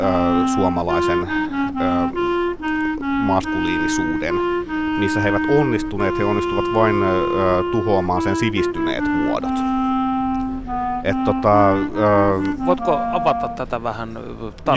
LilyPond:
\new Staff \with { instrumentName = "clarinet" } { \time 4/4 \tempo 4 = 141 c'2 f'4 dis'8 cis'8 | c'4 f'4 dis'4 cis'4 | dis'2 f'4 dis'4~ | dis'2 f'2~ |
f'2. e'4 | f'8 e'8 d'4 c'2~ | c'4 b4 c'4 d'4 | dis'4 d'8 c'8 ais2 | }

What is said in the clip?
suomalaisen ö, maskuliinisuuden, missä he eivät onnistuneet, he onnistuvat vain ö, tuhoamaan sen sivistyneet muodot. Et tota, ö, Voitko avata tätä vähän tarkemmin?